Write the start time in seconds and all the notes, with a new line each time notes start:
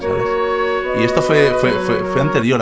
0.00 A#3 F#4 C#5
0.81 B3 D#5
1.22 B4
1.63 F#3 C#5
2.03 A#4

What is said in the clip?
Salas. Y esto fue, fue, fue, fue anterior,